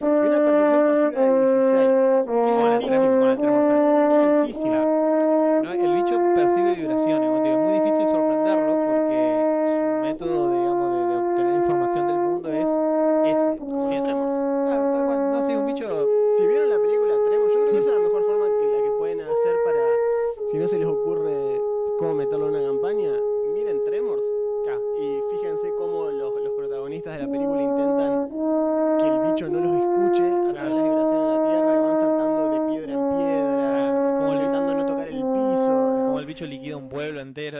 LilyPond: \new Staff \with { instrumentName = "horn" } { \time 4/4 \tempo 4 = 53 d'4 c'4 ais8 c'8 d'4 | dis'4 f'4 dis'2~ | dis'4 f'2 dis'4 | cis'2 gis'2~ |
gis'4 ais'4 gis'2~ | gis'1 | cis'4 dis'4 f'4 dis'4~ | dis'4 cis'2 c'4 | }